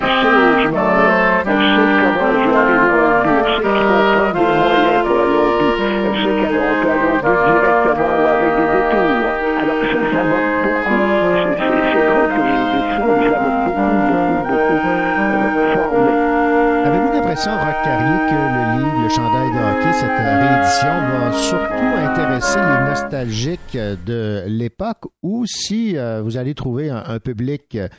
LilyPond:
<<
  \new Staff \with { instrumentName = "flute" } { \time 4/4 \tempo 4 = 83 dis''4 d''8 c''8 ais'4 c''4 | d''4 dis''4 f''4 d''4 | ais'4 c''4 d''4 dis''4~ | dis''4 ais'4 c''4 d''4 |
dis''4 f''2. | g''2 f''2 | g''2 ais''4 gis''8. g''16 | f''4 dis''2 cis''4 | }
  \new Staff \with { instrumentName = "oboe" } { \time 4/4 g'4 a'4 g'4. f'8~ | f'8 g'16 f'16 ais'4 c''4 ais'4~ | ais'4 gis'8 g'8 f'4 g'4~ | g'2 gis'2 |
g'4 c''4 ais'2~ | ais'1~ | ais'2. gis'4~ | gis'4. ais'8 gis'8 fis'8 f'4 | }
  \new Staff \with { instrumentName = "clarinet" } { \time 4/4 c'4 a4 d'4 c'4 | ais4 g'4 f'2~ | f'8 dis'4. ais2~ | ais4 dis'2 f'4 |
dis'2 d'8 c'8 d'4 | dis'2 d'2 | dis'1 | cis'2 c'4 gis4 | }
  \new Staff \with { instrumentName = "bassoon" } { \time 4/4 c'8 ais8 fis4 g4 a4 | ais8 a8 g4 a4 ais4 | g4 gis4 ais4 dis4~ | dis2 gis4 g8 f8 |
c'8 ais8 gis4 ais8 gis8 g8 f8 | dis8 f8 g8 dis8 ais2 | dis'2. c'4 | cis'4 gis4 gis,4 cis4 | }
>>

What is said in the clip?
Je sais où je m'en vais. Je sais comment je vais arriver au but. Je sais qu'il faut prendre des moyens pour aller au but. Je sais qu'on peut aller au but directement ou avec des détours. Alors ça, ça m'a beaucoup. c'est- drôle que je dise ça, mais ça m'a beaucoup, beaucoup, beaucoup euh, formé. Avez-vous l'impression, Roch Carrier, que le livre Le chandail de hockey, cette réédition, va surtout intéresser les nostalgiques de l'époque ou si euh, vous allez trouver un, public